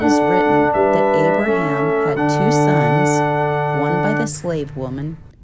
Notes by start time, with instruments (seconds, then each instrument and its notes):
0.00 trombone D4, tuba D4, horn A4, trumpet F#5
0.73 tuba G3, horn B4, trumpet E5
1.43 tuba A3, trombone C#4, horn A4
2.14 tuba D3, trombone D4, trumpet F#5